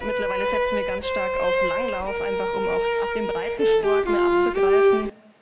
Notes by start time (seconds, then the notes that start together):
0.00 B4
1.01 C5
2.05 A#4
3.58 A4
3.83 G4
4.05 F4
4.54 G4